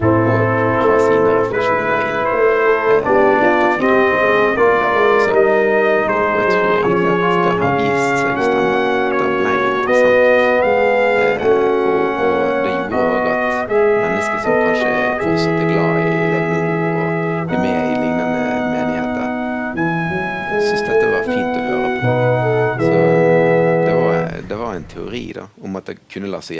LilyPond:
<<
  \new Staff \with { instrumentName = "trumpet" } { \time 4/4 \tempo 4 = 79 a'2 b'4 c''4 | d''4 dis''4 d''4 dis''4 | c''4 cis''4 f''4 fis''4 | cis''4 dis''4 f''4 fis''4~ |
fis''4 dis''4 e''4 dis''4 | e''2. fis''4~ | fis''2 gis''2 | fis''2 e''2 | }
  \new Staff \with { instrumentName = "horn" } { \time 4/4 e'2 b'4. a'8 | g'8 f'8 g'8 gis'8 ais'2 | gis'2. fis'4~ | fis'2 gis'4 fis'4 |
cis''4 b'2.~ | b'1~ | b'1~ | b'8 fis'8 b'8 a'8 gis'2 | }
  \new Staff \with { instrumentName = "trombone" } { \time 4/4 c'2 e'2 | d'4 c'4 f'4 dis'4~ | dis'4 cis'8 f'8 cis'2~ | cis'4 b2 cis'4~ |
cis'4 fis'4 gis'4 a'8 fis'8 | gis'2. dis'4~ | dis'2 e'2~ | e'4 dis'4 b2 | }
  \new Staff \with { instrumentName = "tuba" } { \time 4/4 a,4 a4 gis4 a4 | b4 c'4 ais8 gis8 g4 | gis8 fis8 f4 cis4 ais4~ | ais4 b4 gis4 a4 |
ais4 b4 gis4 b4 | e2. b4~ | b2 e8 fis8 gis8 a8 | b4 b,4 e2 | }
>>